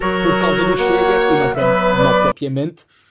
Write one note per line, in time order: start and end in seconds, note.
0.00 0.77 F#3
0.00 1.55 F#4
0.00 0.77 A#4
0.00 0.78 C#5
0.77 1.55 A#3
0.77 1.55 C#5
0.77 1.54 F#5
1.54 2.32 F#3
1.54 2.32 B3
1.54 2.32 B4
1.54 1.93 E5
1.97 2.32 D5